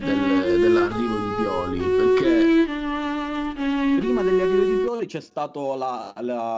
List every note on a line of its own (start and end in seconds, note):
0.01 0.44 C#4
0.44 0.88 F4
0.90 1.79 G#4
1.80 2.23 F#4
2.23 2.66 E4
2.66 3.55 D4
3.56 4.00 C#4
4.02 4.88 F#4